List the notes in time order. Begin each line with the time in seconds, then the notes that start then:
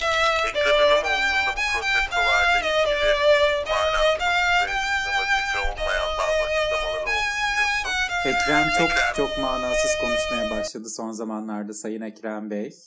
0.00 E5
0.54 D5
1.03 G5
1.56 G#5
1.81 G5
2.11 F5
2.62 D#5
2.85 D5
3.65 D#5
4.19 F5
4.67 G5
5.77 D#5
7.06 G#5
7.84 F#5
8.09 F5
9.13 D#5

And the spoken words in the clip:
Ekrem İmamoğlu'nun da bu protestolarla ilgili manasız ve üstüne vazife olmayan bazı açıklamaları oldu biliyorsun. Ekrem çok Ekrem. çok manasız konuşmaya başladı son zamanlarda Sayın Ekrem Bey.